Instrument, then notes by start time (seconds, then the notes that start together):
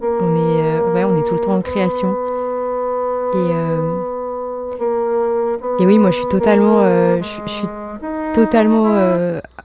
bassoon
0.00 A#3
1.62 B3
4.78 A#3
5.60 B3
6.38 A#3
7.19 G#3
8.01 D#4
8.83 E4